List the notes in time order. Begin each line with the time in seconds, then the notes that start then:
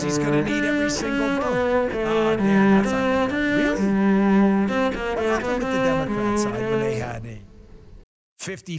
0.00 D3
0.48 D4
1.02 C#4
1.41 B3
1.92 A3
2.38 G3
2.84 C4
3.30 D4
3.77 G3
4.68 C4
4.95 A#3
5.17 A3
5.41 B3
5.61 C4
6.07 G#3
6.53 A3